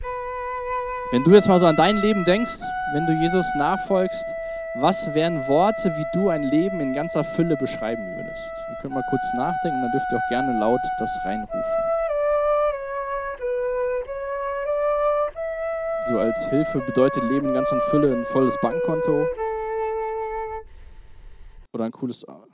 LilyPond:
\new Staff \with { instrumentName = "flute" } { \time 4/4 \tempo 4 = 93 b'2 e''2 | fis''2 e''2~ | e''1~ | e''4.~ e''16 fis''2~ fis''16~ |
fis''4.~ fis''16 e''4 d''4 cis''16~ | cis''8. b'4 cis''4 d''4 e''16~ | e''2 cis''4 d''4 | cis''4 b'4 a'2 | }